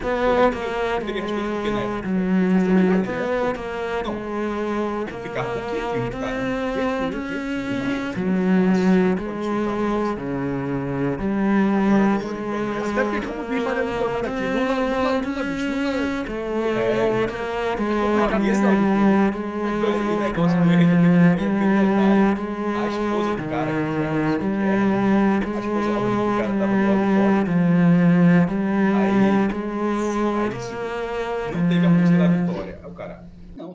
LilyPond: \new Staff \with { instrumentName = "cello" } { \time 4/4 \tempo 4 = 59 b8 ais8 gis4 fis4 b8 ais8 | gis4 ais4 c'4 cis'4 | fis4 gis4 cis4 g4 | gis4 ais4 c'4 cis'4 |
a4 ais8 gis8 g4 gis4 | f4 g4 gis4 dis4 | g4 gis4 g4 f4 | g4 gis4 ais4 f4 | }